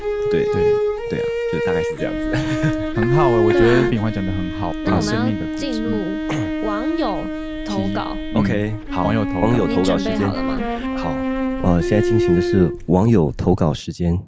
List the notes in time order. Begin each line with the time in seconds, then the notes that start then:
0.00 G#4
0.98 A#4
1.98 D#4
2.95 F4
3.94 D#4
8.87 C#4
10.34 C4
10.57 A#3
10.81 C4
11.79 F4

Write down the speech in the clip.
对对对啊，就大概是这样子，很好哎，我觉得炳欢讲的很好。那我们要进入网友 投稿，OK，好，网友投网友投稿时间好了吗？好，呃，现在进行的是网友投稿时间。